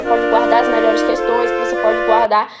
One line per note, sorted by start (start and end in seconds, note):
0.00 0.58 D4
0.00 2.25 F4
0.00 1.15 A#4
0.00 1.17 D5
0.58 1.13 D#4
1.13 2.25 F4
1.13 1.72 A4
1.13 1.72 C5
1.72 2.25 B4
1.72 2.25 D5